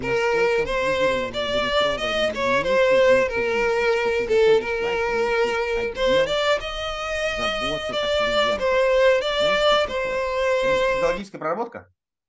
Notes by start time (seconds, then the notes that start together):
0.01 A#4
0.65 C5
1.33 D5
1.98 D#5
2.34 C#5
2.63 C5
3.28 A#4
4.28 A4
4.61 A#4
5.95 C5
6.26 D5
6.60 D#5
7.92 D5
8.59 C5
9.21 D5
9.88 C5